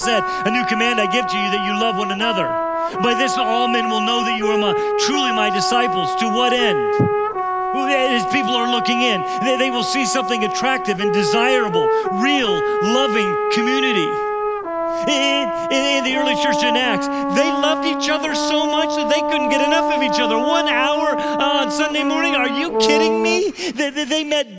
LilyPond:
\new Staff \with { instrumentName = "trombone" } { \time 4/4 \tempo 4 = 82 fis'2. e'4 | fis'2 gis'4 fis'4~ | fis'4 gis'4 fis'2~ | fis'2. gis'4 |
a'8 fis'8 gis'2. | e'2 d'4 cis'4~ | cis'4 d'2.~ | d'2 cis'4 a4 | }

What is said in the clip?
said, A new command I give to you that you love one another. By this, all men will know that you are my, truly my disciples. To what end? As people are looking in, they will see something attractive and desirable, real, loving community. In, in, the early church in Acts, they loved each other so much that they couldn't get enough of each other. One hour uh, on Sunday morning, are you kidding me? They, they met